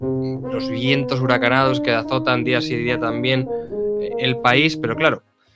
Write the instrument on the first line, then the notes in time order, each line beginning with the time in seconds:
tuba
0.00 C3
0.43 C4
0.83 B3
1.20 C4
1.63 D4
2.04 D#4
2.40 D#3
2.87 D#4
3.07 D4
3.27 C4
3.46 A#3
3.70 G#3
4.10 A#3
4.49 D#3
4.94 D#4